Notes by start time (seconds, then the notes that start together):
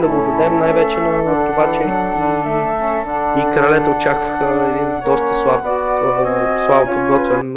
0.00 A2 C#4 E4 A4
0.60 A3 A4 E5
1.23 D3 D4 F#5
1.57 E3
1.84 F#3
2.18 D3
2.43 A3 E5
2.75 C#4
3.03 D3 D4 F#5
4.41 D4
5.00 A#3 C#4 C#5
5.61 B3 F#4 D5
6.22 C4 D#5 G#5
6.83 C#4 F4 C#5
7.15 B4